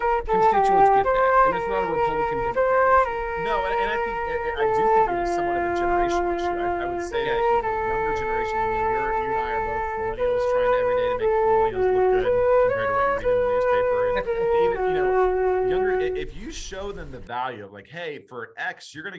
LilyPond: \new Staff \with { instrumentName = "flute" } { \time 4/4 \tempo 4 = 118 ais'8 a'8 g'4 c''4 ais'4~ | ais'4 c''4 ais'2~ | ais'4 a'4 f'2~ | f'2 ais'4 a'4~ |
a'1 | b'2 a'4 fis'4 | b'4 cis''4 b'2 | ais'4 fis'2. | }